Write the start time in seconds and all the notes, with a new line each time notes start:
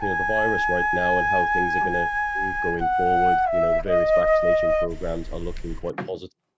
0.00 G#5
2.79 F#5
3.46 E5
3.85 D#5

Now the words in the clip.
you know the virus right now and how things are going to move going forward. You know, the various vaccination programs are looking quite positive,